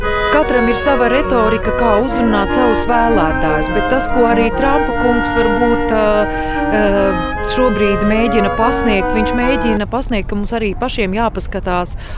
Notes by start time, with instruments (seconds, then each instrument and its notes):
0.00 bassoon G#3, clarinet G#4, oboe B4, flute D#5
0.40 bassoon A#3, clarinet F#4, oboe C#5, flute F#5
0.82 bassoon B3, flute D#5
1.03 oboe B4
1.20 bassoon F#3, oboe A#4, flute C#5
1.61 bassoon B3, oboe B4, flute D#5
2.02 bassoon C#4, clarinet E4, oboe A#4, flute F5
2.28 flute F#5
2.44 bassoon D4, clarinet F4, flute G#5
2.85 bassoon D#4, clarinet D#4, flute G5
3.07 bassoon D4
3.26 bassoon C4, oboe C5
3.43 bassoon A#3
3.67 bassoon G#3, flute F5
4.08 clarinet D4, oboe A#4
4.28 bassoon G3
4.49 bassoon F3, clarinet D#4, flute G5
4.70 bassoon D#3
4.87 bassoon A#3, clarinet D4, flute F5
6.11 bassoon D#4, clarinet D#4, flute G5
6.54 bassoon D4
6.90 bassoon C4, oboe D#5, flute G#5
7.34 bassoon G#3, clarinet G#4, oboe C5
7.77 flute D#5
8.15 bassoon C#4, oboe C#5, flute F5
8.36 bassoon B3
8.57 bassoon A#3, clarinet C#4, flute F#5
8.97 bassoon B3, clarinet D#4, oboe B4
9.38 bassoon E3, clarinet E4, flute G#5
9.57 clarinet D#4